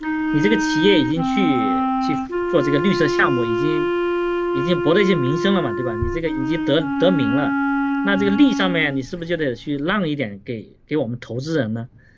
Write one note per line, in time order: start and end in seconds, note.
0.00 1.13 D#4
1.14 2.27 C4
2.28 6.22 F4
6.22 6.77 D#4
6.77 9.03 C#4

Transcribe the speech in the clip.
你这个企业已经去去做这个绿色项目，已经已经博得一些名声了嘛，对吧？你这个已经得得名了，那这个利上面你是不是就得去让一点给给我们投资人呢？